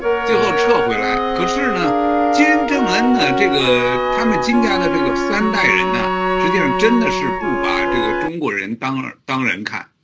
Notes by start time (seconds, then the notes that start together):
0.00 A#3 A#4 C#5 F#5
0.89 C4 G#4 D#5
1.79 D4 A#4 F5
2.66 D#4 F#4 F#5
3.15 C#4
3.58 B3 D#5 G#5
4.49 C#4 F4 C#5
5.37 F#3 F#4 A#5
7.39 C#3 F4 G#5
7.86 B4